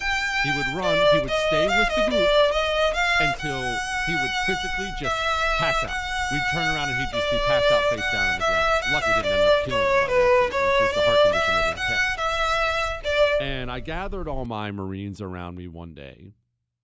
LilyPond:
\new Staff \with { instrumentName = "violin" } { \time 4/4 \tempo 4 = 143 g''2 d''4 dis''4 | f''8 dis''8 d''4 dis''4 f''4 | fis''1 | e''2 fis''2~ |
fis''4 d''2 fis''4 | e''4 fis''8 e''8 d''4 cis''4 | b'4 cis''4 d''4 e''4 | fis''4 e''2 d''4 | }